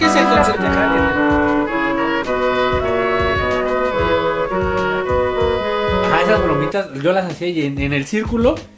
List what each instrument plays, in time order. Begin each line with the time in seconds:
0.00 bassoon G3, clarinet B3, oboe E4, flute B4
0.54 bassoon F#3, clarinet C#4, oboe F#4, flute A#4
0.85 bassoon E3
1.12 bassoon D3, clarinet D4, flute B4
1.65 bassoon C#3, clarinet E4, oboe G#4, flute C#5
1.96 oboe A#4
2.23 bassoon B2, clarinet F#4, oboe B4, flute D#5
2.80 bassoon A#2, oboe C#5, flute E5
3.37 bassoon B2, flute D#5
3.64 oboe B4
3.91 bassoon E3, clarinet G#4, flute C#5
4.49 bassoon F#3, clarinet F#4, oboe A#4
5.04 bassoon B3, oboe B4, flute D#5
5.35 bassoon A#3
5.59 bassoon G#3, clarinet G#4
5.90 bassoon F#3
6.15 bassoon F3, flute C#5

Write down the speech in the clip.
que es el una concepto- pendejada que te, que te putes, ¿no? Porque te manden a, o que te digan, ah, no mames, me cogí a tu mamá. Ajá, esas bromitas yo las hacía y en, en el círculo,